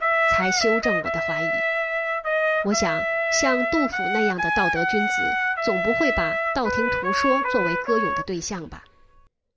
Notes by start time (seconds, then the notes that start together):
0.00 E5
0.41 F#5
0.60 E5
0.82 D#5
1.04 E5
2.24 D#5
2.71 E5
3.91 F#5
4.37 G#5
4.75 F#5
5.56 E5
6.64 B4
7.03 C#5
7.44 B4
7.85 C#5